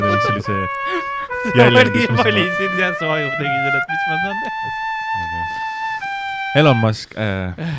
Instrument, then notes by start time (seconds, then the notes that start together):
trumpet
0.00 D5
0.44 C#5
1.28 B4
2.14 D5
2.99 E5
3.42 F5
3.88 G5
4.29 A5
6.00 G5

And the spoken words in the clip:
ei tea, miks oli see jäljendus, ma, valisid ja su aju tegi selle, et mis ma saan teha. ma ei tea. Elon Musk äh,,